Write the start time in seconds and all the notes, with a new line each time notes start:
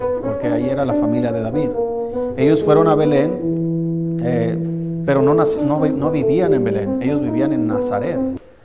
0.00 B3
0.22 C#4
0.42 D4
0.60 C#4
0.88 D4
1.26 C#4
1.52 B3
1.73 A#3
2.13 B3
2.38 A3
2.60 G#3
3.01 B3
3.39 E3
5.16 A3
5.56 D4
5.76 C4
6.02 B3
6.20 A3
6.44 G3
6.85 C4
7.06 D4
7.26 D#4
7.70 B3
8.13 C4